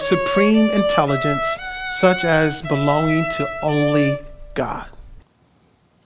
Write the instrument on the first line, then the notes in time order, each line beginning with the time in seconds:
violin
0.00 C#5
0.53 D5
1.07 E5
1.58 F#5
2.64 E5
3.68 D5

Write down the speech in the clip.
supreme intelligence, such as belonging to only God.